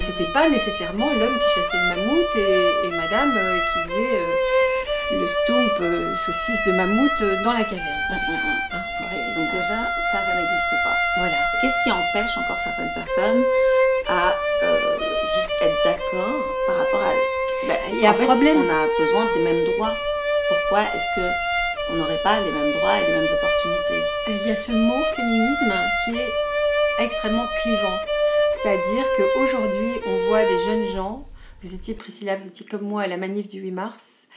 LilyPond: \new Staff \with { instrumentName = "violin" } { \time 4/4 \tempo 4 = 62 dis''4 d''8. f''16 d''4 e''4 | c''4 d''4 e''2 | g''4 f''2.~ | f''4. c''4 d''4 dis''8 |
d''8 c''2 ais'4.~ | ais'8 d''4 f''4 d''4.~ | d''4. dis''8 f''4 d''4 | dis''4 d''8 c''4. ais'4 | }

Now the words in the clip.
c'était pas nécessairement l'homme qui chassait le mammouth et, madame euh, qui faisait le stump euh, saucisse de mammouth euh, dans la caverne. Pas du mm, tout. Mm, mm. Hein, donc déjà, ça, ça n'existe pas. Voilà. Qu'est-ce qui empêche encore certaines personnes à euh, juste être d'accord par rapport à... Ben, Il y a un problème. On a besoin des mêmes droits. Pourquoi est-ce que on n'aurait pas les mêmes droits et les mêmes opportunités? Il y a ce mot féminisme qui est extrêmement clivant. C'est-à-dire qu'aujourd'hui, on voit des jeunes gens, vous étiez Priscilla, vous étiez comme moi à la manif du 8 mars,